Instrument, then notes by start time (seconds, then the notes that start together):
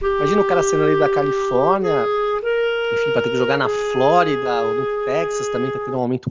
clarinet
0.01 G4
1.81 G#4
2.42 A#4
3.61 G#4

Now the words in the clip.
imagina o cara sendo ali da Califórnia, enfim, para ter que jogar na Flórida ou no Texas também tá tendo um aumento